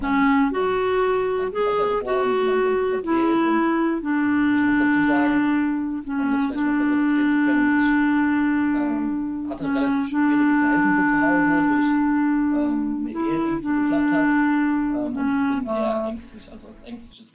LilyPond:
\new Staff \with { instrumentName = "clarinet" } { \time 4/4 \tempo 4 = 119 cis'4 fis'2 gis'4 | fis'2 e'2 | d'1 | cis'4 d'2.~ |
d'2. cis'4 | d'1~ | d'2 e'4 d'4~ | d'2 cis'4 a4 | }